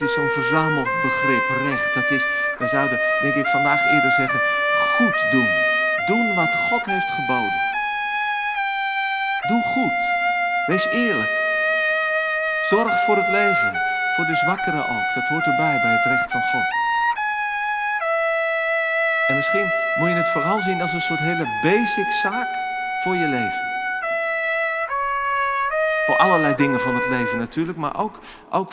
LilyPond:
\new Staff \with { instrumentName = "trumpet" } { \time 4/4 \tempo 4 = 70 ais'4 c''4 d''4 dis''4 | f''4 d''4 dis''4 f''4 | g''4 gis''4 g''4 f''4~ | f''8 dis''2~ dis''8 f''4 |
fis''8. f''16 fis''4 f''4 fis''8 ais''8 | gis''4 e''2. | fis''4 gis''4 fis''2 | e''4 cis''4 dis''4 b'4 | }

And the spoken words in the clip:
is zo'n verzamelbegrip, recht. Dat is, wij zouden denk ik vandaag eerder zeggen, goed doen. Doen wat God heeft geboden. Doe goed. Wees eerlijk. Zorg voor het leven, voor de zwakkeren ook. Dat hoort erbij bij het recht van God. En misschien moet je het vooral zien als een soort hele basic zaak voor je leven. Voor allerlei dingen van het leven natuurlijk, maar ook, ook